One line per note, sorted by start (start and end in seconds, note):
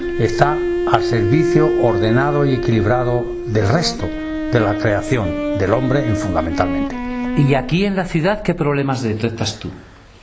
0.00 3.57 F4
3.58 3.98 A#3
3.98 5.21 D#4
5.21 5.63 D4
5.65 6.49 D#4
6.49 6.91 C#4
6.91 7.75 B3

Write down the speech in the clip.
está al servicio ordenado y equilibrado del resto de la creación, del hombre en fundamentalmente. ¿Y aquí en la ciudad qué problemas detectas tú?